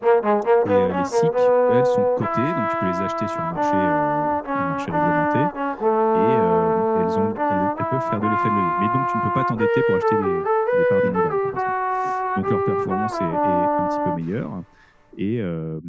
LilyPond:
\new Staff \with { instrumentName = "trombone" } { \time 4/4 \tempo 4 = 135 ais8 gis8 ais8 b8 cis'8 ais8 b4~ | b4 e'2. | d'2 cis'4 d'4~ | d'8 cis'8 a2.~ |
a8 d'4 e'4 f'4.~ | f'4. ais'4 a'8 g'8 a'8 | b'4 a'8 g'8 fis'2 | g'4 fis'8 e'8 d'2 | }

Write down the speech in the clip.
Et euh, les SIC, elles sont cotées, donc tu peux les acheter sur un marché, un marché réglementé, et elles, ont, elles, peuvent faire de l'effet de levier. Mais donc tu ne peux pas t'endetter pour acheter des, des parts d'Unibail, par exemple. Donc leur performance est, est, un petit peu meilleure, et,